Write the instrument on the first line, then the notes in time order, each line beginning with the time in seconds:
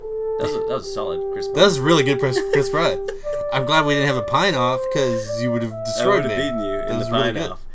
horn
0.00 A4
0.82 G4
3.22 D5
4.46 C5
5.25 D5
5.70 E5